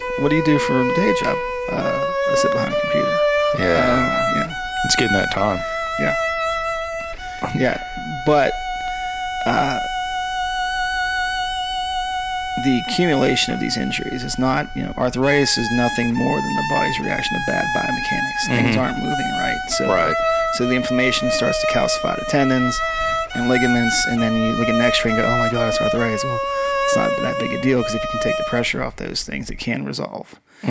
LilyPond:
\new Staff \with { instrumentName = "violin" } { \time 4/4 \tempo 4 = 67 b'2 cis''4 d''4 | e''4 fis''4 e''2 | fis''1~ | fis''1~ |
fis''4 gis''4 a''4 gis''4~ | gis''4 fis''4 e''4 dis''4~ | dis''4 e''4 fis''4 dis''4 | e''8 dis''8 cis''2 dis''4 | }